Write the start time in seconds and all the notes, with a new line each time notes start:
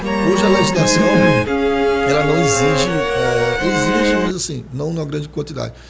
0.00 G3 A#3 C#5 A#5
0.73 G#3 D#4 C5 G#5
1.44 C#4 G#4 F5
2.19 G#4 C#5
2.53 C4
2.86 A#3 A#4 F#5
3.58 G#3 D#4 C5